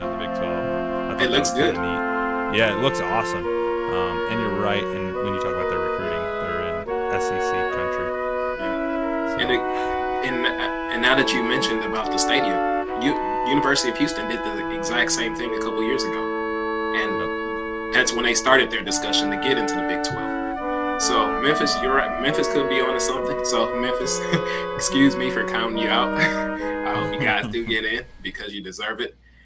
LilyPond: <<
  \new Staff \with { instrumentName = "flute" } { \time 4/4 \tempo 4 = 70 f'2 c''2 | cis''2 dis''4 e''4 | fis''4 dis''4 e''4 fis''4 | gis''2 fis''8 f''8 fis''16 a''8. |
gis''2 a''2~ | a''2 fis''2~ | fis''4 e''2 dis''4 | cis''2 dis''4 b'4 | }
  \new Staff \with { instrumentName = "oboe" } { \time 4/4 c'2 f'4 a'4 | ais'2 b'2 | cis''4. b'4 ais'8 b'4~ | b'4 cis''4 a'4 b'4~ |
b'2 cis''2~ | cis''2 a'2 | d''2 cis''4 b'4~ | b'2 ais'4 gis'4 | }
  \new Staff \with { instrumentName = "clarinet" } { \time 4/4 a4. ais8 c'4 f'4~ | f'4 fis'2 gis'4 | fis'2 e'4 fis'4 | e'2 fis'2 |
e'1~ | e'2 d'4. e'8 | d'8 cis'8 b4 fis'2 | gis'4 fis'4 dis'2 | }
  \new Staff \with { instrumentName = "bassoon" } { \time 4/4 f2 a4 f4 | ais4 fis4 b8 ais8 gis4 | ais4 b4 cis'4 dis'4 | e'4 a4 d'4 dis'4 |
e'4 e4 a2~ | a2 d4 d'8 cis'8 | b8 a8 gis4 ais4 b4 | f4 fis4 g4 gis4 | }
>>